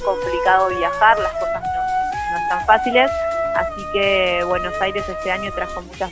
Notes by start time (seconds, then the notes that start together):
0.00 B4
0.52 C#5
1.05 D#5
1.32 E5
1.60 F#5
2.11 G#5
2.65 F#5
2.91 E5
3.70 D#5